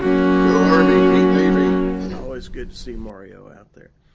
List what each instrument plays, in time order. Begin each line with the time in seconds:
0.00 cello F#3, viola A#3, violin C#4 F#4